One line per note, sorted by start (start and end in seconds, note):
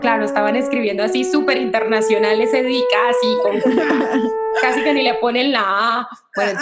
0.00 0.88 C#4
0.89 1.76 F#4
1.76 2.63 A4
2.63 3.51 B4
3.51 5.27 A4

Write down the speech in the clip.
Claro, estaban escribiendo así súper internacional ese Dica, así con casi que ni le ponen la A.